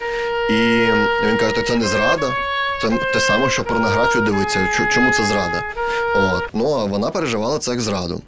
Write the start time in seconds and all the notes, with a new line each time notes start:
0.00 A#4
1.81 C5
2.17 C#5
2.90 C5
3.65 A#4
4.31 G#4
5.75 A#4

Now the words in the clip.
І він каже, «Та це не зрада. Це те саме, що порнографію дивиться. Чому це зрада? От. Ну а вона переживала це як зраду.